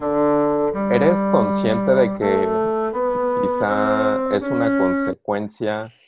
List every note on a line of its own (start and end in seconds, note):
0.00 0.73 D3
0.73 2.19 G3
2.20 2.92 A3
2.92 3.65 B3
3.68 4.39 C4
4.39 5.13 C#4